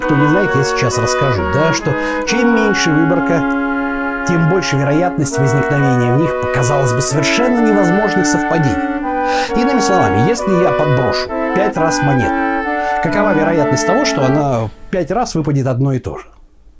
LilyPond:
<<
  \new Staff \with { instrumentName = "flute" } { \time 4/4 \tempo 4 = 133 b'4 cis''4 dis''4 cis''4 | b'4 ais'4 gis'2~ | gis'2.~ gis'8. e''16~ | e''8. dis''2. e''16~ |
e''8. fis''2.~ fis''16 | g''4 fis''2 d''4 | dis''4 e''8 fis''8 g''2 | fis''4 e''8 fis''16 g''16 e''2 | }
  \new Staff \with { instrumentName = "oboe" } { \time 4/4 fis'2 b'4 ais'4 | gis'4 fis'2 f'4~ | f'2.~ f'8. fis'16~ | fis'4.~ fis'16 b'2 a'16~ |
a'1 | b'4 cis''2 b'4~ | b'4 a'4 b'4 a'4~ | a'4 b'4 a'4. g'8 | }
  \new Staff \with { instrumentName = "clarinet" } { \time 4/4 dis'4 fis'2~ fis'8 e'8 | dis'4 cis'2.~ | cis'1~ | cis'8. b4 fis'2 e'16~ |
e'8. d'2.~ d'16~ | d'4 cis'2 fis'4~ | fis'4 e'4 d'4 e'4 | d'2. cis'4 | }
  \new Staff \with { instrumentName = "bassoon" } { \time 4/4 b4 ais4 b4 fis4 | gis4 ais8 b8 cis'2~ | cis'2.~ cis'8. ais16~ | ais8. b2. cis'16~ |
cis'8. d'2~ d'16 cis'4 | b4 ais2 b4~ | b4 c'4 b4 cis'4 | d'4 g4 a2 | }
>>